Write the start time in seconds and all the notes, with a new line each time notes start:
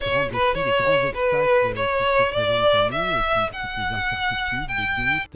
0.00 C#5
0.33 B4
0.54 C#5
1.14 B4
1.76 C#5
2.31 D5
2.91 E5
3.52 F#5
4.68 G5